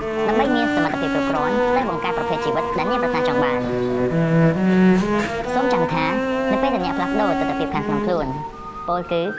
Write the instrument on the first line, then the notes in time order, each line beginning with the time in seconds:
cello
0.00 A3
0.45 D4
0.92 C#4
1.36 B3
1.83 A#3
2.74 B3
3.64 B2
4.10 E3
4.55 F#3
5.00 G#3
5.26 A#3
5.44 B3
5.90 C4
6.81 C#4
7.74 G#3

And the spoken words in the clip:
ដើម្បីមានសមត្ថភាពគ្រប់គ្រាន់ទៅបង្កើតប្រភេទជីវិតដែលអ្នកប្រាថ្នាចង់បានសូមចាំថានៅពេលដែលអ្នកផ្លាស់ប្ដូរទស្សនវិជ្ជាខាងក្នុងខ្លួនពោលគឺ